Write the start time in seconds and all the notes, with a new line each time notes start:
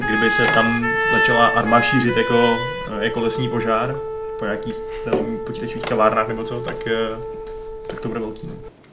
0.00 G#4
0.81 A4
1.65 G#4
2.07 B4
2.89 A4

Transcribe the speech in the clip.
Kdyby se tam začala arma šířit jako, eh, jako lesní požár po nějakých nevím, počítačových kavárnách nebo co, tak, eh, tak to bude velký. No.